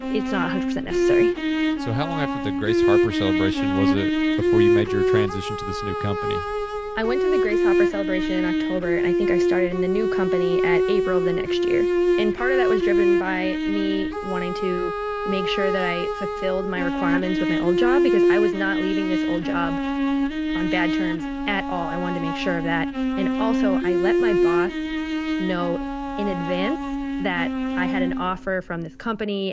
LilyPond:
\new Staff \with { instrumentName = "viola" } { \time 4/4 \tempo 4 = 68 c'4 f'8 dis'8 cis'4 f'8 dis'8 | cis'8 dis'8 f'8 fis'8 gis'2 | fis'8 f'8 dis'4 f'4 fis'4~ | fis'4 f'4 fis'8 f'8 dis'4 |
gis'2. cis'8 dis'8 | f'4 dis'4 cis'4 dis'4 | cis'2 c'4 f'4 | dis'4 cis'2 c'4 | }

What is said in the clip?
it's not 100% necessary. So, how long after the Grace Hopper celebration was it before you made your transition to this new company? I went to the Grace Hopper celebration in October, and I think I started in the new company at April of the next year. And part of that was driven by me wanting to make sure that I fulfilled my requirements with my old job because I was not leaving this old job on bad terms at all. I wanted to make sure of that. And also, I let my boss know in advance that I had an offer from this company